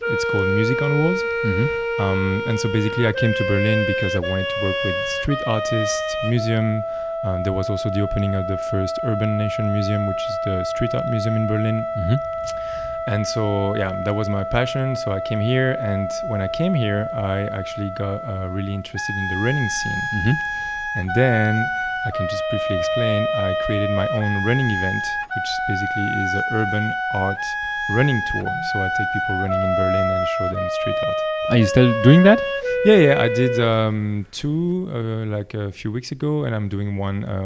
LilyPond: \new Staff \with { instrumentName = "clarinet" } { \time 4/4 \tempo 4 = 57 ais'2. c''4 | cis''4 dis''4 e''2~ | e''1~ | e''1~ |
e''2 gis''2 | fis''4 dis''2 gis''4 | fis''2 gis''4 fis''4 | e''4 dis''4 cis''4 b'4 | }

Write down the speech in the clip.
It's called Music on Walls. Mm-hmm. Um, and so basically, I came to Berlin because I wanted to work with street artists, museum. Um, there was also the opening of the first Urban Nation Museum, which is the street art museum in Berlin. Mm-hmm. And so, yeah, that was my passion. So I came here. And when I came here, I actually got uh, really interested in the running scene. Mm-hmm. And then I can just briefly explain. I created my own running event, which basically is an urban art running tour. So I take people running in Berlin and show them street art. Are you still doing that? Yeah, yeah. I did um, two uh, like a few weeks ago, and I'm doing one uh,